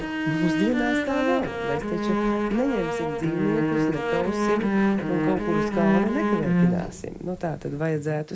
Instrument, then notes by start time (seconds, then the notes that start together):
cello
0.00 D#4
0.72 D4
1.07 C4
1.45 A#3
1.81 G#3
2.51 A#3
3.24 D#3
3.93 A#3
4.24 G#3
4.62 G3
5.01 D#3
5.37 G#3
5.71 G3
6.07 G#3
6.45 F3